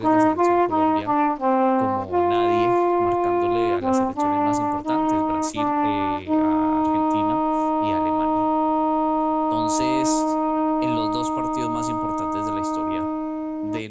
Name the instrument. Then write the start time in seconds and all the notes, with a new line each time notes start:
saxophone
0.02 D#4
0.34 F4
0.67 D#4
1.03 D4
1.37 C4
2.07 F4
3.79 C4
4.13 D4
4.82 D#4
5.51 D4
6.22 D#4